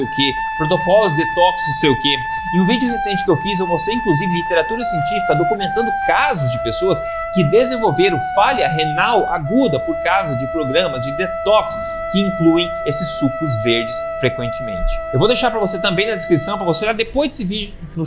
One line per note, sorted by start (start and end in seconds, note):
0.00 2.88 A5
2.88 3.26 G5
3.28 4.79 A5
4.79 5.56 F5
5.58 6.35 G5
6.36 7.86 E5
7.86 9.40 F#5
9.43 16.93 E5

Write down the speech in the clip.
o que, protocolos de detox não sei o que. Em um vídeo recente que eu fiz, eu mostrei inclusive literatura científica documentando casos de pessoas que desenvolveram falha renal aguda por causa de programas de detox que incluem esses sucos verdes frequentemente. Eu vou deixar para você também na descrição, para você olhar depois desse vídeo, no